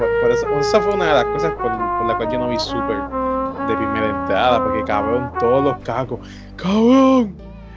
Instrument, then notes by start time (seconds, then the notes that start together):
trombone
0.00 A#4
0.45 G#4
1.58 F#4
1.79 F4
2.21 D#4
2.66 C#4
3.09 C4
3.57 C#4
4.45 C4
4.87 C#4
5.34 F#4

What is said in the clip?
por, eso, esa fue una de las cosas por, por la cual yo no vi Super de primera entrada, porque cabrón, todos los cacos, cabrón,